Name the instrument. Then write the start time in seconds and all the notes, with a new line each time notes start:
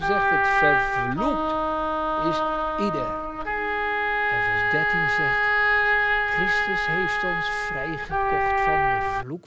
oboe
0.00 G4
1.15 D#4
3.45 G#4
8.09 G4